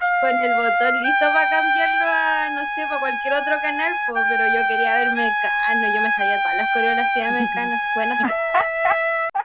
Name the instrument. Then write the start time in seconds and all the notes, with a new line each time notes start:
trumpet
0.00 F5
1.03 G5
2.05 G#5
4.14 G5
5.15 G#5
6.18 G5
7.22 G#5
8.28 E5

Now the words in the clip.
con el botón listo para cambiarlo a, no sé, para cualquier otro canal, pues, pero yo quería ver Mecano, yo me sabía todas las coreografías de Mecano. Buenas